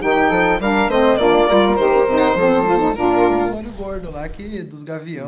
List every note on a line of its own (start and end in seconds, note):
0.00 0.30 D#3
0.00 0.59 D#4
0.00 0.29 G4
0.00 0.60 G5
0.29 0.59 F3
0.29 0.58 A4
0.60 0.87 G3
0.60 0.91 D4
0.60 0.89 A#4
0.60 0.90 F5
0.87 1.16 A3
0.87 1.19 C4
0.87 1.18 C5
0.87 1.17 D#5
1.17 1.47 A#3
1.17 1.48 D4
1.17 1.47 F4
1.17 1.75 D5
1.47 1.78 G3
1.47 1.77 F4
1.47 2.36 A#4
1.75 2.06 D#3
1.75 2.06 G4
1.75 2.93 C5
2.06 2.34 C3
2.06 2.38 D#4
2.34 2.93 F3
2.34 2.66 C4
2.34 2.96 A4
2.66 2.78 F4
2.78 2.93 D#4
2.94 3.57 A#2
2.94 3.54 D4
2.94 3.56 F4
2.94 3.53 A#4